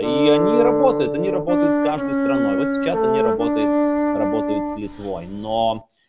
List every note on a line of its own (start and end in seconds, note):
0.00 1.43 D3
1.46 1.94 D4
1.95 2.90 C#4
2.92 3.37 A3
3.37 4.80 D4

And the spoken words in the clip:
И они работают, они работают с каждой страной. Вот сейчас они работают, работают с Литвой, но